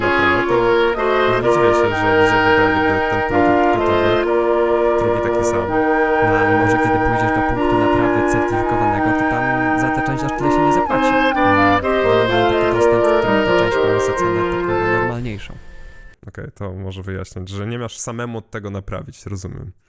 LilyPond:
<<
  \new Staff \with { instrumentName = "flute" } { \time 4/4 \tempo 4 = 127 cis''2 dis''4 d''4 | g''2. f''4 | dis''4 d''2. | g''1 |
ais''4 gis''4 g''16 gis''8. g''4~ | g''4. gis''8 ais''4 gis''4 | g''8 f''8 dis''4 f''8 dis''8 d''4 | dis''8 d''8 c''2. | }
  \new Staff \with { instrumentName = "oboe" } { \time 4/4 gis'4 ais'4 c''4 ais'4~ | ais'1 | c''4 ais'2.~ | ais'1~ |
ais'1~ | ais'2. c''4 | d''4 c''2 ais'4~ | ais'2. a'4 | }
  \new Staff \with { instrumentName = "clarinet" } { \time 4/4 f'2 fis'4 f'4 | dis'2. f'4~ | f'1 | dis'1 |
f'2. dis'4~ | dis'2 f'4 dis'4 | d'4 g'4 f'2 | dis'8 f'8 g'4 f'2 | }
  \new Staff \with { instrumentName = "bassoon" } { \time 4/4 cis'4 ais4 a4 ais4 | dis2 dis'4 d'4 | a4 ais2 ais,4 | dis2. dis'4 |
d'2 dis'2~ | dis'2 d'4 c'4 | b4 c'8 ais8 a4 ais8 a8 | g8 f8 dis4 f2 | }
>>